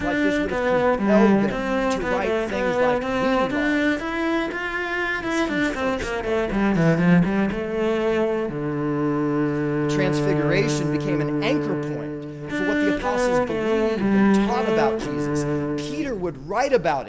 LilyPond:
\new Staff \with { instrumentName = "cello" } { \time 4/4 \tempo 4 = 120 d'4 b4 g4 c'4 | b8 a8 b4 c'4 d'4 | e'4 f'4. e'8 d'8 c'8 | ais8 a8 g8 e8 f8 g8 a4~ |
a4 d2.~ | d1~ | d4 d'4 b4 a4 | g4 a4 d2 | }